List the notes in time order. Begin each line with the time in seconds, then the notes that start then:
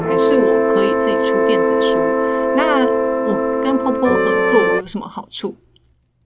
0.00 A3 C4 E4 A4
4.04 F#3 A4 D5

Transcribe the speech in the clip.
还是我可以自己出电子书？那我跟 Popo 合作，我有什么好处？